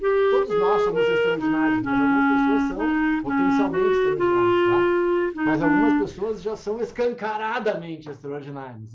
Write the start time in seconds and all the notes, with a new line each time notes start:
0.00 G4
0.46 G#4
0.92 A#4
1.37 D#4
1.81 C#4
2.75 D#4
3.26 C#4
3.70 F#4
4.16 F4
5.33 D#4
5.58 D4